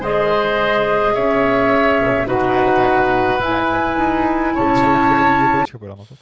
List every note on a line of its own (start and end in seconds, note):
0.00 1.13 G#3
0.00 2.26 G#4
0.00 1.13 C5
0.00 1.14 D#5
1.14 2.26 C#4
1.14 2.27 C#5
1.14 2.27 E5
2.26 3.39 D#4
2.26 3.39 F#4
2.26 4.53 B4
2.26 3.42 F#5
3.39 3.96 E4
3.39 5.65 E4
3.39 4.55 G#5
3.97 4.54 D#4
4.54 5.65 C#4
4.54 5.65 C#5
4.54 5.65 A5